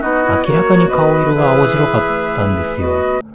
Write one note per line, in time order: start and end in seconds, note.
0.00 0.47 B3
0.00 0.23 D#4
0.00 0.44 F#4
0.00 0.44 D#5
0.23 0.43 E4
0.43 0.90 A#3
0.43 1.32 F#4
0.43 0.88 C#5
0.43 0.89 C#5
0.88 1.34 B3
0.88 3.21 B4
0.88 1.32 D#5
1.34 2.79 E3
1.34 2.78 G#4
1.34 2.77 E5
2.77 3.21 B3
2.77 3.21 F#4
2.77 3.21 D#5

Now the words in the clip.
明らかに顔色が青白かったんですよ。